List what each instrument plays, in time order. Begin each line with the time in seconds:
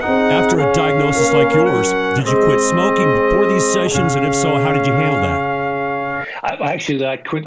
0.00 trombone D#4, horn G#4, trumpet F#5
0.06 tuba C4
0.58 tuba C#4, trombone C#4, trumpet F5
1.15 tuba A#3, horn A#4
1.65 trumpet F#5
1.71 tuba F#3
2.23 tuba G#3, trombone C4, horn G#4, trumpet D#5
3.90 tuba C#3, trombone C#4, trumpet F5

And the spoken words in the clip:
After a diagnosis like yours, did you quit smoking before these sessions? And if so, how did you handle that? I, actually, I quit.